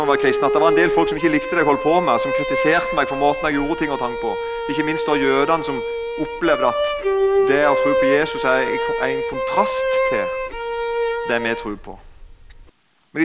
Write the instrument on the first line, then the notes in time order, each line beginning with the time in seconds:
violin
0.00 G#4
1.17 C5
3.51 A#4
6.43 D5
7.02 G4
7.60 C5
8.20 A#4
9.33 C5
10.51 A#4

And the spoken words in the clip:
av å være kristen, at det var en del folk som ikke likte det jeg holdt på med, som kritiserte meg for måten jeg gjorde ting og tank på. Ikke minst da jødene som opplevde at det å tro på Jesus er en kontrast til det vi tror på. Men